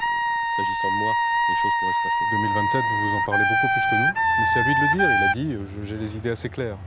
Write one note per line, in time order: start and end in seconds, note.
0.00 3.29 A#5
3.31 4.13 G5
4.14 4.97 A5
4.98 5.34 G5